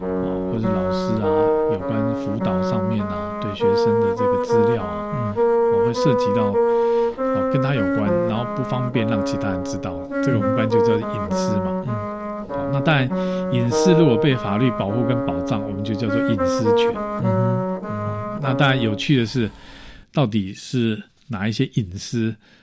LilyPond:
\new Staff \with { instrumentName = "bassoon" } { \time 4/4 \tempo 4 = 101 fis,4 fis4 dis4 cis4 | fis4 gis4 ais4 b8 ais8 | gis4 ais4 b4 ais4 | c'4 cis'8 f8 gis4 cis4~ |
cis4 cis'8 c'8 ais8 gis8 fis4 | gis4 cis4 fis4 dis4 | gis4 cis2 cis'8 c'8 | ais8 gis8 fis4 gis4 cis4 | }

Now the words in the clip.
啊，或者老师啊，有关辅导上面啊，对学生的这个资料啊，嗯，哦，会涉及到哦跟他有关，然后不方便让其他人知道，这个我们一般就叫隐私嘛，嗯，好，那当然隐私如果被法律保护跟保障，我们就叫做隐私权，嗯哼，嗯，哦，那当然有趣的是，到底是哪一些隐私